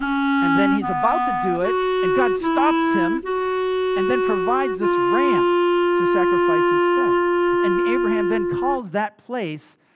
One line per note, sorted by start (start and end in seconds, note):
0.00 0.80 C#4
0.80 1.60 B3
1.61 2.40 F#4
2.40 3.20 E4
3.23 4.78 F#4
4.78 8.78 F4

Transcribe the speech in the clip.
And then he's about to do it, and God stops him and then provides this ram to sacrifice instead. And Abraham then calls that place,